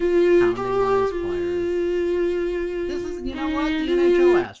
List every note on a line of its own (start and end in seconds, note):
0.00 0.54 F4
0.56 1.11 G4
1.11 3.33 F4
3.34 3.87 D#4
3.87 4.43 F4